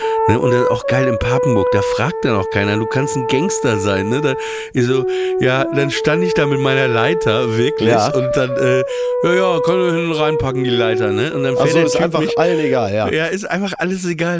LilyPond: \new Staff \with { instrumentName = "horn" } { \time 4/4 \tempo 4 = 149 a'4 b'4 cis''4 b'4~ | b'4 a'2.~ | a'2.~ a'8. fis'16~ | fis'4.~ fis'16 e'4 a'4~ a'16~ |
a'1 | d''4 cis''4 b'2~ | b'4 ais'4 fis'2 | b'2 ais'2 | }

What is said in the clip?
ne, und das ist auch geil in Papenburg, da fragt dann auch keiner, du kannst ein Gangster sein, ne? Da, ich so, ja, dann stand ich da mit meiner Leiter, wirklich, Ja. und dann, äh, ja, ja, kann du hinten reinpacken, die Leiter, ne? Und dann fährt also der ist Typ einfach mich, allen egal, ja. ja, ist einfach alles egal.